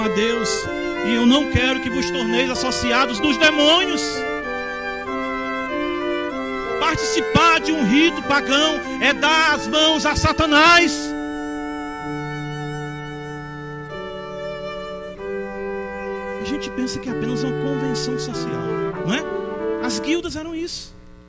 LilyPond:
<<
  \new Staff \with { instrumentName = "violin" } { \time 4/4 \tempo 4 = 95 e''4 f''4 g''4 a''4 | d''4 g''4 f''4 g''4 | e''4 d''4 e''4 fis''4 | g''2. a''4~ |
a''8 g''8 fis''2.~ | fis''2 d''2 | b'2. a'4~ | a'4 g'4 fis'4 e'4 | }
  \new Staff \with { instrumentName = "trumpet" } { \time 4/4 c''4. b'8 c''2 | b'4 c''4 d''2 | c''4. b'8 c''2 | b'8. c''16 d''4 c''8 ais'8 a'4~ |
a'1~ | a'1 | g'2. fis'4~ | fis'4 e'4 d'2 | }
  \new Staff \with { instrumentName = "viola" } { \time 4/4 a'8 g'8 f'4 e'4 f'4 | g'2 a'4 g'4~ | g'4 f'4 g'4 a'4 | d'4 g'8 f'8 e'2~ |
e'4 d'2.~ | d'1~ | d'1~ | d'4 b8 a16 g16 a2 | }
  \new Staff \with { instrumentName = "tuba" } { \time 4/4 a4 d'4 c'4 f4 | f'4 e'4 d'8 c'16 d'16 b4 | c'4 d'4 c'8 ais8 a4 | g4 b4 c'4 cis'4~ |
cis'4 d'2 d4~ | d2 fis2 | g2. d4~ | d4 e4 fis8 g8 a4 | }
>>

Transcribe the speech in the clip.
a Deus. E eu não quero que vos torneis associados dos demônios. Participar de um rito pagão é dar as mãos a Satanás. A gente pensa que é apenas uma convenção social, não é? As guildas eram isso.